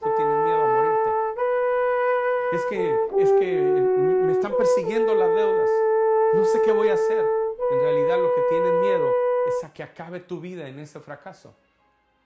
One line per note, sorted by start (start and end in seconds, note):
0.01 1.36 A4
1.36 2.74 B4
2.75 3.09 A4
3.12 3.44 G4
3.44 4.47 F#4
4.49 4.83 B4
4.83 7.58 A4
7.58 9.65 B4